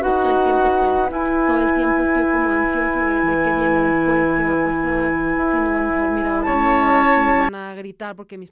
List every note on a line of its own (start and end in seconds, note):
0.00 1.10 D#4
0.00 1.07 F#4
0.00 6.44 B4
0.00 1.09 F#5
1.08 7.49 E4
1.08 3.23 E4
1.08 6.42 G#5
3.23 5.36 E3
5.36 6.43 E4
6.42 7.49 C#4
6.42 7.49 C#5
6.42 7.49 A5